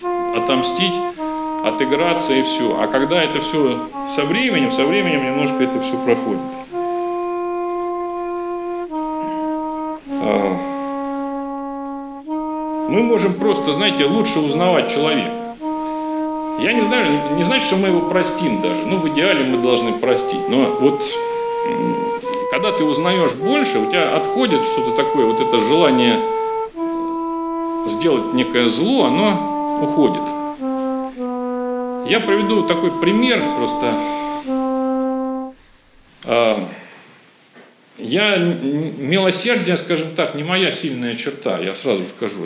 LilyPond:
\new Staff \with { instrumentName = "saxophone" } { \time 4/4 \tempo 4 = 54 f'4 dis'2~ dis'8 cis'8 | c'2 f'2 | dis'4 cis'2 dis'4 | cis'4 ais4 dis'4 d'4 |
dis'4. f'8 g'8 gis'8 ais'4 | b'4 g'4 a'2 | e'2 d'4. c'8 | b4 e'4 d'4 c'4 | }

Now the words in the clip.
отомстить, отыграться и все. А когда это все со временем, со временем немножко это все проходит. А, мы можем просто, знаете, лучше узнавать человека. Я не знаю, не значит, что мы его простим даже. Ну, в идеале мы должны простить. Но вот когда ты узнаешь больше, у тебя отходит что-то такое, вот это желание сделать некое зло, оно уходит. Я приведу такой пример просто. Я милосердие, скажем так, не моя сильная черта, я сразу скажу.